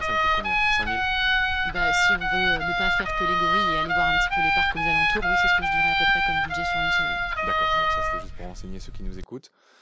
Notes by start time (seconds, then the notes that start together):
0.00 D#5
0.44 G#5
0.86 F#5
1.75 F5
2.20 F#5
2.59 F5
3.05 D#5
3.88 F5
4.30 G5
4.76 G#5
5.21 F5
5.61 G5
6.49 F5
7.36 D#5